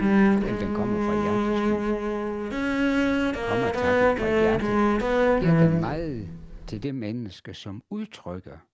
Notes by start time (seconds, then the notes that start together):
0.00 G3
0.47 G#3
2.51 C#4
3.34 A#3
3.74 B3
4.18 A3
4.60 G#3
5.00 B3
5.42 E3